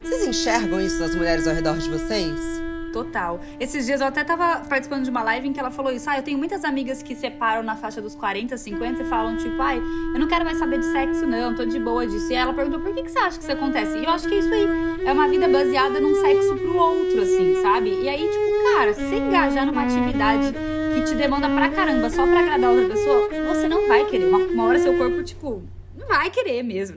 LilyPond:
\new Staff \with { instrumentName = "viola" } { \time 4/4 \tempo 4 = 76 e'1 | d'1~ | d'2. e'4~ | e'1~ |
e'4 dis'4 e'4 fis'4 | g'4 fis'2 gis'4 | cis'4 b8 cis'8 dis'4 cis'8 dis'8 | f'8 fis'8 gis'8 dis'8 gis'8 fis'8 f'4 | }